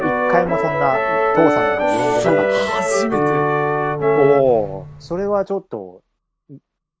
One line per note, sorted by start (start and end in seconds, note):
0.00 0.46 B3
0.00 0.45 F#4
0.00 0.48 B4
0.00 0.44 D5
0.47 0.91 C#4
0.47 0.91 E4
0.47 0.70 A4
0.47 1.35 E5
0.71 0.91 B4
0.91 1.34 A3
0.91 1.78 A4
0.91 1.35 C#5
1.34 1.56 D4
1.34 2.67 D5
1.34 1.79 F#5
1.57 1.79 C#4
1.78 2.01 B3
1.78 2.22 D4
1.78 1.99 G5
1.99 2.22 A3
1.99 2.21 F#5
2.22 2.66 G3
2.22 2.67 B4
2.22 3.10 E5
2.67 3.11 A3
2.67 2.89 A4
2.67 3.09 C#5
2.90 3.11 G4
3.09 3.99 D3
3.09 3.99 F#4
3.09 4.41 A4
3.09 3.99 D5
3.99 4.43 A3
3.99 4.43 C#4
3.99 4.45 E5